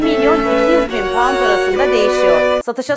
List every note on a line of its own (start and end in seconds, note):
0.00 0.87 A3
0.00 0.88 C#4
0.00 0.44 A4
0.00 0.88 E5
0.44 0.88 B4
0.87 1.74 A#3
0.87 2.61 F#4
0.87 1.72 C#5
0.87 1.75 F#5
1.72 2.61 B3
1.72 2.59 B4
1.72 2.61 D5